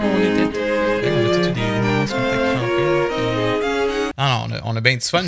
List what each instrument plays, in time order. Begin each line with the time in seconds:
0.00 cello G#2, viola C4, violin D#4 G#4
0.50 cello G#3, viola D#4, violin G#4 C5
1.01 cello G3, viola F4, violin D5
1.28 cello F3
1.55 cello G3, viola D#4, violin A#4 D#5
1.81 viola D4, violin G5
2.08 cello A3, viola C4, violin C5 F5
2.58 cello A#3, viola F4, violin A#4 C#5
3.09 cello C4, viola D#4, violin D#5
3.35 violin G#4
3.61 cello C#4, viola C#4, violin F5
3.88 viola D#4, violin F#5